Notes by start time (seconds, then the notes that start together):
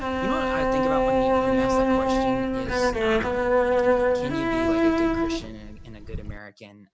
0.00 C4
2.68 B3
2.94 A3
3.23 B3
4.30 E4